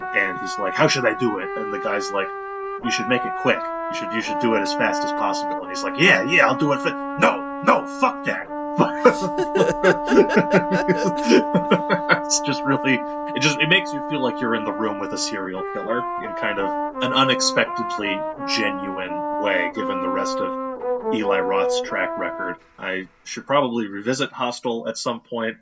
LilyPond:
\new Staff \with { instrumentName = "trombone" } { \time 4/4 \tempo 4 = 85 fis'2 g'2 | fis'4 e'4 d'2 | cis'1 | d'1~ |
d'1~ | d'2 g'8 f'8 e'8 d'8 | c'4 f'8 dis'8 cis'4 d'4 | c'4. b16 a16 b4 e'4 | }